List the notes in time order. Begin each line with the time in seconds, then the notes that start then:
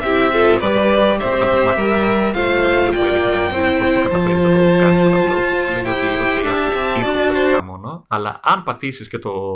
0.00 C4 E4 G4 E5
0.33 F4 A4
0.59 G3 G4 B4 D5
1.19 C4 C5 E5
1.75 G3 A#4
2.33 A3 F4 C5 F5
2.92 A#3 D5 G5
3.51 C4 E4 C5
4.10 F3 F4 A5
5.28 F4
5.84 E4 G4 G5
6.42 D4 E5 A5
6.74 C4
7.01 D4 F#4 D5
7.34 C5